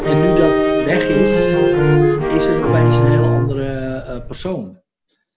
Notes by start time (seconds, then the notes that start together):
0.00 D#3 D#4 G4 D#5
0.88 G#3 G#4 C5
1.10 G3
1.32 F3 F4
1.53 D#3 G4
1.75 D3 F4 A#4
1.99 G#4
2.18 D#3 A#3 D#4 G4
2.61 A#2 D4 F4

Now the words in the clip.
En nu dat weg is, is er opeens een hele andere eh, persoon.